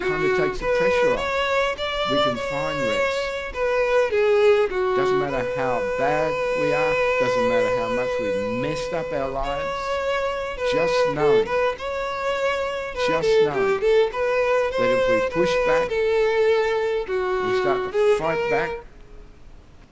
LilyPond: \new Staff \with { instrumentName = "violin" } { \time 4/4 \tempo 4 = 102 fis'4 b'4 cis''4 d''4 | cis''2 b'4 gis'4 | fis'4 b'2.~ | b'1 |
cis''2 b'4 a'8 b'8 | cis''2 b'8 a'8 g'8 a'8 | b'4 c''4 b'4 a'4~ | a'4 fis'4. gis'8 ais'4 | }